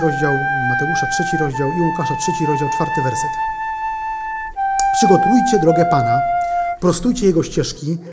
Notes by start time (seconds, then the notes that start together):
0.00 G5
1.52 A5
4.55 G5
5.65 F5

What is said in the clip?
rozdział, Mateusza trzeci rozdział i Łukasza trzeci rozdział, czwarty werset. Przygotujcie drogę Pana, prostujcie Jego ścieżki,